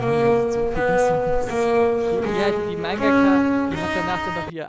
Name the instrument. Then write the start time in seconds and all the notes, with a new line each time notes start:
double bass
0.00 A#3
0.74 B3
1.49 A#3
2.24 G#3
2.98 C#4
3.74 D#4